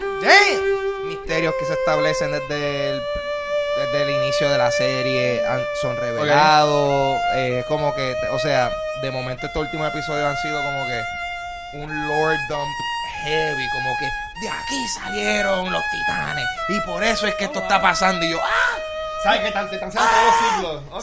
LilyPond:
\new Staff \with { instrumentName = "violin" } { \time 4/4 \tempo 4 = 96 g'2 c''2 | d''1~ | d''2~ d''8 dis''8 f''4 | dis''2. f''4~ |
f''2. gis''4 | ais''4 gis''2 ais''4 | fis''4 gis''4 fis''8 e''8 dis''4 | e''2 dis''2 | }